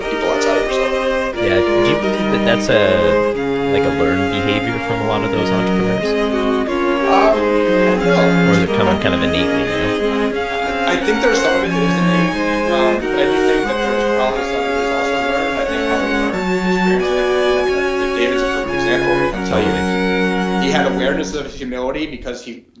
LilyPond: <<
  \new Staff \with { instrumentName = "violin" } { \time 4/4 \tempo 4 = 90 dis''2 d''4 dis''4 | c''4 f''2. | dis''2 cis''4 c''4 | f''4 dis''2~ dis''8 f''8~ |
f''8 fis''4 gis''2 fis''8~ | fis''4. f''2 fis''8~ | fis''8 a''4 gis''2 fis''8 | gis''4 fis''2. | }
  \new Staff \with { instrumentName = "violin" } { \time 4/4 ais'4 c''4 ais'2 | gis'2. ais'4~ | ais'4 gis'8 fis'8 f'8 g'8 gis'4~ | gis'4 ais'8 gis'2~ gis'8~ |
gis'8 ais'8 c''8 cis''4 c''4 ais'8~ | ais'8 c''4 cis''2~ cis''8~ | cis''4. d''4 cis''4.~ | cis''8 b'8 ais'2. | }
  \new Staff \with { instrumentName = "viola" } { \time 4/4 g'2 f'4 dis'4~ | dis'4 cis'2.~ | cis'4 c'4 cis'4 dis'4 | cis'4 ais8 c'8 cis'8 dis'8 c'8 cis'8~ |
cis'2 dis'4 f'8 fis'8~ | fis'8 gis'2. cis'8~ | cis'8 fis'2.~ fis'8 | f'4 cis'2. | }
  \new Staff \with { instrumentName = "cello" } { \time 4/4 dis'8 d'8 c'4 ais8 gis8 g4 | gis4 cis4 cis'8 c'8 ais8 gis8 | fis4 gis4 ais4 gis8 fis8 | f4 g8 gis8 ais8 c'8 gis8 cis'8 |
c'8 ais4 f4 gis4 dis'8~ | dis'8 gis4 cis'2 a8 | gis8 fis4 b4 cis'4. | cis4 fis2. | }
>>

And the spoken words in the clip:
people outside of yourself. Yeah. Do you believe that that's a like a learned behavior from a lot of those entrepreneurs? Um, I don't know. Or does it come kind of innately? You know. I, I think there's some of it that is innate, um, but I do think that there's probably some of it is also learned. I think probably learned through experience. I think you know uh, David's a perfect example. I mean, he'll tell totally. you that he, he had awareness of humility because he